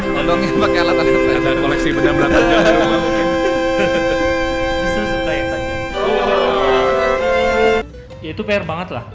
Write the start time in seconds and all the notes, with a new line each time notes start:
0.00 C3 E4 G4 C5
1.92 C4 C5 G5
5.92 B3 G4 D5
6.54 C4 C5 E5
6.88 B3
7.18 A3 A4 F5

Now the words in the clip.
Nodongnya pakai alat-alat tajam. Ada koleksi benda-benda tajam di rumah mungkin. Justru suka yang tajam. Oh. Ya itu PR banget lah.